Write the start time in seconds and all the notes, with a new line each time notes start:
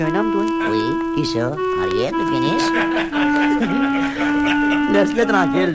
0.01 E4
1.53 F#4
2.09 E4
3.10 D4
3.61 C#4
4.14 D4
5.19 C#4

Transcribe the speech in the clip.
un homme, toi? Oui. Qui ça? Henriette, le pianiste? Laisse-le tranquille,